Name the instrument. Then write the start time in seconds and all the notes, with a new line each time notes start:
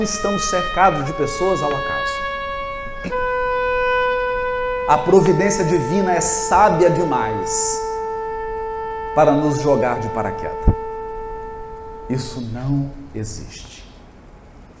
oboe
0.00 D#5
1.04 C#5
3.09 B4
5.15 A4